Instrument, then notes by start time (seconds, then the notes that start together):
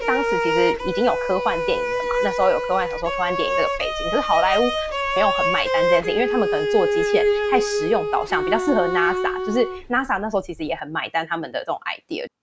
violin
0.00 A#4
0.78 B4
3.05 C#5
3.79 D#5
4.91 C#5
5.64 C5
6.02 G#4
8.30 F#4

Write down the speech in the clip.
当时其实已经有科幻电影了嘛，那时候有科幻小说、科幻电影这个背景，可是好莱坞 没有很买单这件事情，因为他们可能做机器人太实用导向，比较适合 NASA。就是 NASA 那时候其实也很买单他们的这种 idea，